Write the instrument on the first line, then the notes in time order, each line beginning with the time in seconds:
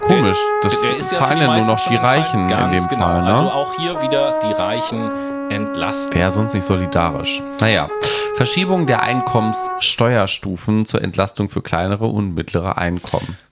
trombone
0.00 G#4
0.99 F#4
3.93 D#4
4.93 C#4
7.87 G#4
8.85 F#4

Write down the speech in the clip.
Komisch. Das Der ist ja für zahlen die ja nur noch die. Reichen in dem genau. Fall. Ne? Also auch hier wieder die Reichen entlasten. Wäre sonst nicht solidarisch. Naja, Verschiebung der Einkommenssteuerstufen zur Entlastung für kleinere und mittlere Einkommen.